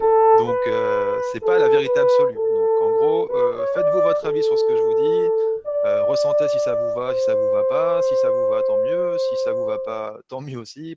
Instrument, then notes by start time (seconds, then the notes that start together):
horn
0.00 A4
0.45 B4
1.41 A4
1.84 B4
2.35 A4
3.28 B4
3.55 C#5
3.75 D5
4.23 A4
5.64 D5
7.05 C5